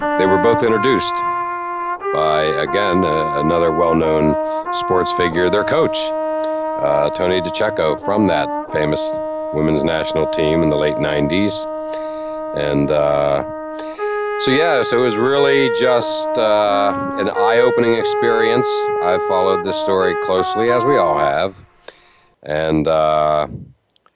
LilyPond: \new Staff \with { instrumentName = "trombone" } { \time 4/4 \tempo 4 = 90 d'4 f'2 g'4 | f'2 dis'4 f'4 | dis'1 | d'4 dis'2.~ |
dis'1~ | dis'4 gis'2 ais'4 | dis'4 cis'4 ais'4 gis'4~ | gis'4. dis'8 gis'8 fis'8 f'4 | }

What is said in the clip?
they were both introduced by, again, uh, another well known sports figure, their coach, uh, Tony DiCicco, from that famous women's national team in the late 90s. And uh, so, yeah, so it was really just uh, an eye opening experience. I've followed this story closely, as we all have. And uh,